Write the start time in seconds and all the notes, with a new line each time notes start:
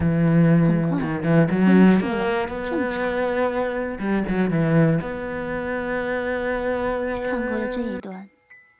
0.00 E3
1.00 D#3
1.23 E3
1.50 F#3
2.00 A#3
2.48 B3
3.99 G3
4.28 F#3
4.50 E3
5.01 B3